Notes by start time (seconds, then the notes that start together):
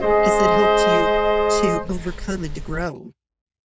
0.00 G#3 G#4 C5 D#5